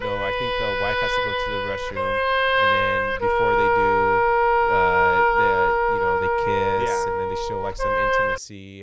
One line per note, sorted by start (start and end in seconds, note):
0.00 1.92 B4
1.95 3.20 C5
3.20 7.72 A#4
7.78 8.38 C5